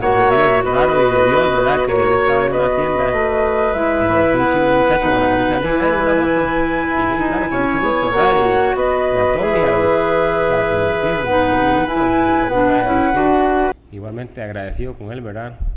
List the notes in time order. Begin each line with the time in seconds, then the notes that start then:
0.00 A#3 F#4 C#5 F#5
0.30 E5
0.63 B3 B4 D#5
1.87 A#3 C#5
2.51 B3 B4 D#5
3.12 A3
3.73 G#3 E4 E5
4.07 E3
4.36 B3 F#5
4.97 B2 D#4
5.62 E3 E4 G#5
6.88 E4
7.18 D#4
7.50 C#4 C#5
7.82 B3
8.11 A#3 F#4 F#5
8.74 B3 B4 D#5
9.36 E3 G#4 E5
11.23 B3 D#4 F#5
11.86 E4 G#5
12.47 B3 D4 F#5
12.84 C#4 E4
13.12 D4 F#4